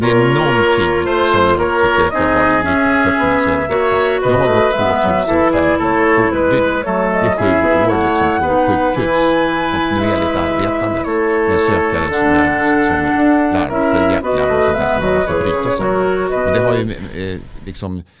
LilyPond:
<<
  \new Staff \with { instrumentName = "flute" } { \time 4/4 \tempo 4 = 114 cis''2 c''4 cis''4 | dis''4 e''2. | dis''4 e''4. d''8 cis''4 | b'4 cis''8 dis''8 e''4 fis''4~ |
fis''4 gis''2 e''4~ | e''4 cis''2 fis''4~ | fis''2 e''4 dis''4 | e''8 dis''8 cis''2 dis''4 | }
  \new Staff \with { instrumentName = "oboe" } { \time 4/4 ais'2 c''4 ais'4 | gis'2. cis''4 | b'2 a'8 gis'8 a'4 | b'4 a'4 gis'4 cis''4 |
b'1~ | b'4 a'2.~ | a'2 ais'4 b'4~ | b'2 ais'4 b'4 | }
  \new Staff \with { instrumentName = "clarinet" } { \time 4/4 f'1 | dis'4 cis'2 fis'4~ | fis'4 b4 e'2~ | e'4 a4 e'2 |
dis'4 e'2.~ | e'2. d'4~ | d'2 e'4 fis'4 | b8 fis'8 gis'4 fis'2 | }
  \new Staff \with { instrumentName = "bassoon" } { \time 4/4 ais,4 ais4 a4 ais4 | c'4 cis'4 b4 ais4 | b8 a8 gis8 fis8 e4 a4 | gis4 fis4 cis'8 b8 a4 |
b4 e2 gis4~ | gis4 a2 d4~ | d4 d'4 cis'4 b8 a8 | gis8 fis8 e8 cis8 fis4 b,4 | }
>>